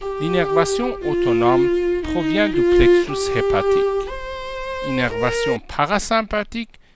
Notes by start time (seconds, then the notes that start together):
0.01 G4
1.01 F4
2.03 D#4
2.53 F4
3.07 G4
4.07 C5
5.10 A#4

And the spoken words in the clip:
L'innervation autonome provient du plexus hépatique. L'innervation parasympathique